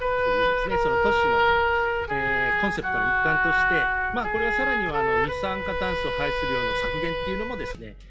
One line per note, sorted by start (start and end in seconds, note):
0.00 0.70 B4
0.70 2.08 A#4
2.08 2.78 G#4
2.83 4.23 F#4
4.23 4.93 G#4
4.93 5.27 A4
5.27 7.74 B4